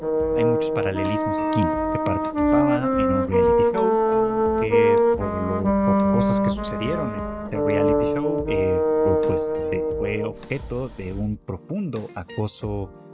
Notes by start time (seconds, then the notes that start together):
0.00 D#3
0.92 D#4
2.33 D4
2.80 C4
3.30 A#3
3.72 A3
4.69 A#3
5.19 G#3
5.62 G3
6.55 G#3
7.52 D3
8.44 D#3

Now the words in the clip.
hay muchos paralelismos aquí, que participaba en un reality show, que por, lo, por cosas que sucedieron en el reality show, eh, fue, pues este, fue objeto de un profundo acoso